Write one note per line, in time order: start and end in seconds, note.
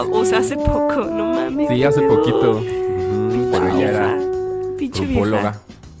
0.00 0.49 F#4
0.49 1.00 D4
1.00 1.51 E4
1.55 1.78 D4
1.78 2.29 A4
2.30 2.55 G4
2.56 4.87 F#4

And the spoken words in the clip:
o sea, hace poco, no mames. Sí, qué hace pedo. poquito. Pero ella era Pinche vieja.